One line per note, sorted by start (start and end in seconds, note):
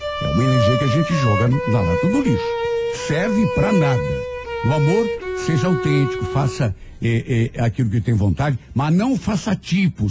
0.00 1.10 D5
1.10 1.47 C#5
1.51 2.23 B4
2.23 2.96 A#4
2.96 4.44 B4
4.44 5.18 A#4
5.21 6.69 F#4